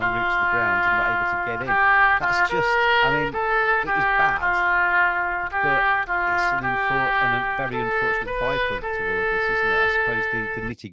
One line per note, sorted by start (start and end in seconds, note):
0.00 1.64 F4
1.66 2.20 G4
2.20 2.48 F4
2.49 3.32 A#4
3.32 3.86 A4
3.86 4.40 G4
4.40 5.50 F4
5.51 6.06 G4
6.07 6.62 F4
6.62 7.72 G4
7.72 8.26 A4
8.26 8.81 B4
8.82 10.72 A4